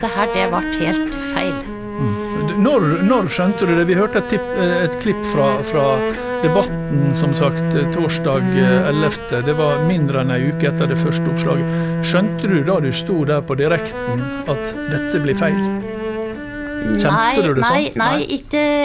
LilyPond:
\new Staff \with { instrumentName = "cello" } { \time 4/4 \tempo 4 = 110 ais4 dis'4 cis'4 gis4~ | gis4 cis'4 ais4 b4~ | b4~ b16 gis4 a4 b8.~ | b16 e2. fis8.~ |
fis16 gis8 ais8 b4 e4.~ e16~ | e1~ | e4 a8 b8 cis'8 a8 d'4 | g4 a4 d'2 | }